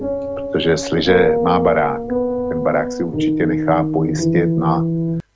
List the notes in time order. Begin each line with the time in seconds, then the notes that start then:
0.00 C#4
1.06 A#3
2.08 B3
3.13 D#3
4.17 E3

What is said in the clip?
Protože jestliže má barák, ten barák si určitě nechá pojistit na